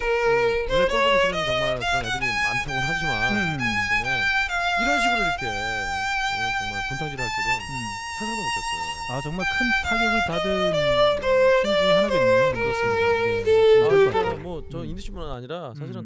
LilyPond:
\new Staff \with { instrumentName = "violin" } { \time 4/4 \tempo 4 = 134 ais'4. c''8 cis''4 dis''4 | f''8 fis''8 gis''4 g''2 | gis''4 g''4 f''2 | g''1 |
a''4 ais''2.~ | ais''4 g''4 f''4 dis''4 | d''4 c''4 d''4 c''4 | ais'2 a'4 g'8 a'16 ais'16 | }